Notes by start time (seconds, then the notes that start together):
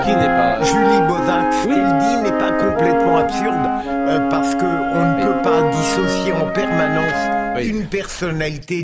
0.00 F3 C4 G#4 F5
0.56 A#3 C#4 A#4 G5
1.11 C4 D#4 G#4 G#5
1.67 C#4 F5
2.20 C4 D#4 D#5
2.74 A#3 C#4 F5
3.28 G#3 C4 F#5
3.82 C#3 C#4 F5
4.92 C#4
5.18 C4
5.42 A#3 A#4
5.72 G#3
6.00 F#3 D#5
6.53 G#3 C4 G#4
7.06 C#3 G#3 F5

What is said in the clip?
qui n'est pas- Julie Bozac, ce Oui. qu'elle dit n'est pas complètement absurde euh, parce que on ne Oui. peut pas dissocier en permanence Oui. une personnalité